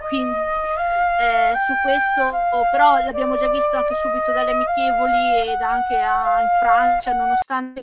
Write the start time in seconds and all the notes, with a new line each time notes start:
0.00 D#5
0.77 F5
1.53 G5
2.31 F5
3.12 D5
3.89 D#5
4.66 F5
5.45 F#5
6.23 F5
7.04 F#5